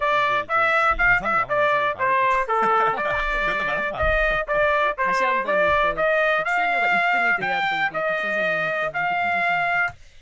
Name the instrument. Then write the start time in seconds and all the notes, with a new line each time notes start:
trumpet
0.00 D5
0.48 E5
0.98 F5
1.23 E5
1.48 D5
1.98 C5
2.48 A4
2.96 D5
3.97 D#5
4.47 D5
4.97 C5
5.46 D5
5.96 D#5
6.45 F5
7.41 G5
7.93 D#5
8.93 F5